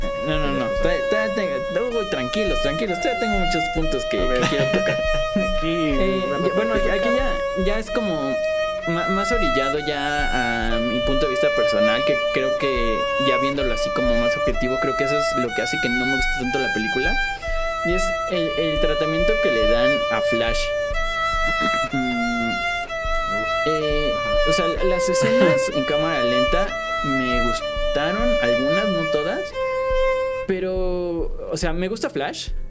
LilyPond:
\new Staff \with { instrumentName = "violin" } { \time 4/4 \tempo 4 = 63 cis''2 dis''4 f''4 | dis''2~ dis''16 cis''4.~ cis''16~ | cis''16 dis''4 e''4 fis''4 d''8.~ | d''4~ d''16 cis''4 d''4 e''8.~ |
e''16 fis''4 g''4 e''4 d''8.~ | d''2 e''4 f''4 | e''4 d''4 c''4 d''4 | e''4 d''2 c''4 | }